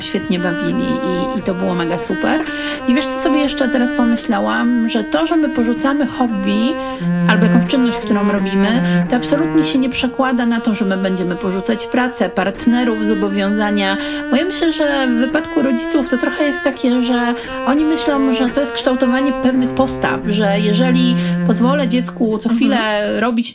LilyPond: \new Staff \with { instrumentName = "cello" } { \time 4/4 \tempo 4 = 86 dis'8 d'8 c'4 ais4 dis'8 d'8 | c'4 d'4 dis'2~ | dis'4 c'4 f4 ais8 gis8 | g8 f8 dis4 ais2~ |
ais2 dis'4 d'4~ | d'4 dis'4 e'4 f'4 | ais4 c'8 ais8 a8 ais8 c'4 | c4 f2. | }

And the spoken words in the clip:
świetnie bawili i, i to było było mega super. I wiesz, co sobie jeszcze teraz pomyślałam, że to, że my porzucamy hobby, albo jakąś czynność, którą robimy, to absolutnie się nie przekłada na to, że my będziemy porzucać pracę, partnerów, zobowiązania. Bo ja myślę, że w wypadku rodziców to trochę jest takie, że oni myślą, że to jest kształtowanie pewnych postaw, że jeżeli pozwolę dziecku co mhm. chwilę mhm. robić